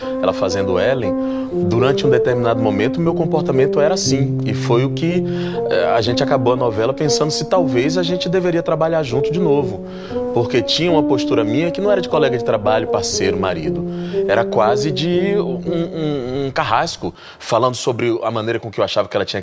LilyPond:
\new Staff \with { instrumentName = "tuba" } { \time 4/4 \tempo 4 = 119 c'4 b4 c'4 f8 g8 | a8 b8 c'4 f4 g4 | c2 f4 ais4 | c'4 cis'4 ais4 c'4 |
cis'2 a8 gis8 fis4 | b4 cis'8 d'4. cis'8 b8 | ais4 b8 ais8 gis8 fis8 f4 | g4 gis8 fis8 f4 fis4 | }